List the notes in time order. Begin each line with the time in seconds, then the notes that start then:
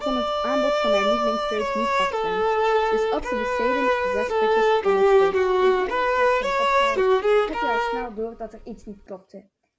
0.00 D5
1.58 C#5
2.11 A4
3.23 B4
4.29 A4
4.83 G4
5.34 F#4
5.89 B4
6.42 C#5
6.96 F#4
7.22 G#4
7.53 A#4